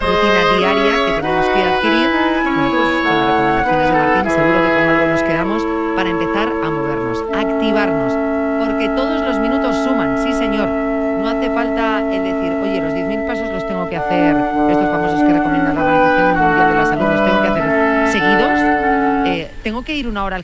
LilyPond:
<<
  \new Staff \with { instrumentName = "flute" } { \time 4/4 \tempo 4 = 99 dis''4 e''4 fis''4 gis''4~ | gis''4 fis''2 e''4~ | e''4 cis''2. | e''1~ |
e''1~ | e''2. fis''4~ | fis''2 g''4 fis''4 | e''2 fis''2 | }
  \new Staff \with { instrumentName = "oboe" } { \time 4/4 c''4 cis''4 b'2 | cis''2 b'8 a'8 gis'4~ | gis'4 a'2.~ | a'1~ |
a'1~ | a'1~ | a'2 b'4 fis'4 | b'4 a'2. | }
  \new Staff \with { instrumentName = "clarinet" } { \time 4/4 gis'2 fis'4 e'4~ | e'2 dis'4 e'4~ | e'1 | cis'1~ |
cis'1~ | cis'2. d'4~ | d'1~ | d'4 cis'4 d'4 cis'4 | }
  \new Staff \with { instrumentName = "bassoon" } { \time 4/4 gis4 cis'4 dis'4 e'8 dis'8 | cis'8 b8 a4 b4 e4~ | e4 a2.~ | a1~ |
a1~ | a2. d'4 | d4 d'8 cis'8 b4 a4 | g4 a4 d2 | }
>>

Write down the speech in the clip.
rutina diaria que tenemos que adquirir. Bueno, pues con las recomendaciones de Martín seguro que con algo nos quedamos para empezar a movernos, a activarnos, porque todos los minutos suman, sí señor. No hace falta el decir, oye, los 10.000 pasos los tengo que hacer, estos famosos que recomienda la Organización Mundial de la Salud, los tengo que hacer seguidos. Eh, tengo que ir una hora al